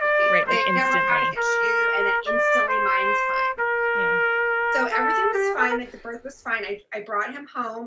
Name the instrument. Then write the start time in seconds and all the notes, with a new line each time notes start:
trumpet
0.00 D5
0.46 C5
1.36 A#4
2.25 D5
2.68 C5
3.57 A#4
4.91 A4
5.33 G4
5.58 A4
5.69 A#4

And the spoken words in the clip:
diabetes. Right, like they never had an issue, and then instantly mine's fine. Yeah. So everything was fine. Like the birth was fine. I, I brought him home.